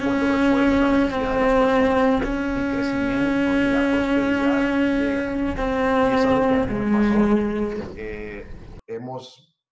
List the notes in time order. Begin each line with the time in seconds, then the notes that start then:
0.00 C#4
1.10 C4
2.22 C#4
5.57 C4
6.68 G#3